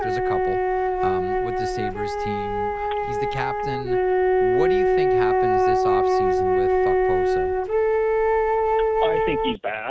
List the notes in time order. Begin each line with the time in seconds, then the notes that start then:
0.00 F#4
1.94 G#4
3.84 F#4
7.68 A4